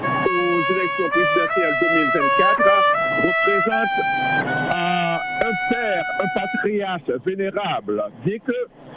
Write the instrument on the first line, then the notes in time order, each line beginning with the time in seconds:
trumpet
0.02 C#5
1.11 D5
1.49 E5
2.19 C#5
2.58 D5
2.94 E5
3.70 G5
4.46 F#5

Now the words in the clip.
aux élections présidentielles 2024 représente euh, un père, un patriarche vénérable, bien que